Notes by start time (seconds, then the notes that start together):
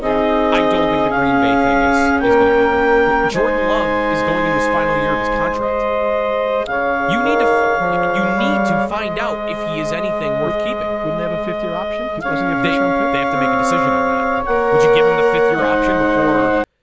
0.00 C4 D#4 G#4 D#5
1.08 C#4 F5
1.14 C#4
2.19 A#3 A#4 G5
3.31 G#3 D#4 C5 G#5
5.56 G#4 D#5
6.66 C#3 C#5 F5
7.22 D#3
7.78 F3
8.35 G3
8.88 G#3 C5 D#5
12.20 C#4 C#5 F5
13.32 C4
14.45 A#3 A#4 F#5
15.55 G#3 D#4 C5